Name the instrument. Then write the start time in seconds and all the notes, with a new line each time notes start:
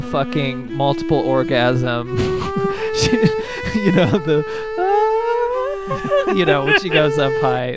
viola
0.00 B3
0.69 E4
2.06 F#4
2.43 G4
2.77 A4
3.44 B4
4.14 A4
5.53 G4
6.88 A4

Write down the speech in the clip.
fucking multiple orgasm. she, you know, the, you know, when she goes up high,